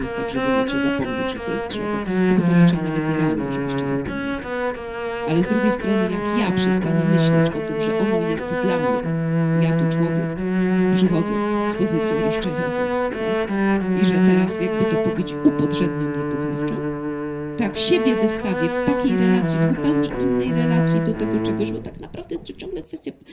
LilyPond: \new Staff \with { instrumentName = "cello" } { \time 4/4 \tempo 4 = 88 ais8 c'8 cis'8 c'8 ais8 gis8 fis8 f8 | dis4 cis4 cis'8 b8 ais4 | b8 a8 gis8 fis8 e4 a4~ | a16 b4 e2 fis8.~ |
fis16 gis4 a4 b4 a8 g16~ | g16 fis4 a4 d4.~ d16~ | d2 a4 b4 | fis8 e8 d8 b,8 e4 a,4 | }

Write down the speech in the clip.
jest tak, że wy macie zapomnieć, że to jest drzewo. No bo to raczej nawet nierealne, żebyście zapomnieli. Ale z drugiej strony, jak ja przestanę myśleć o tym, że ono jest dla mnie, ja tu człowiek, przychodzę z pozycją roszczeniową, tak? I że teraz, jakby to powiedzieć, upodrzednia mnie poznawczo, tak siebie wystawię w takiej relacji, w zupełnie innej relacji do tego czegoś, bo tak naprawdę jest to ciągle kwestia,